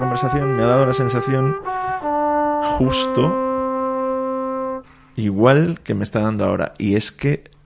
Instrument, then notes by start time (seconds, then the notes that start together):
trombone
0.00 F#4
0.40 G4
1.65 F#4
2.01 D4
2.82 C4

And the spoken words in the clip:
conversación me ha dado la sensación justo igual que me está dando ahora y es que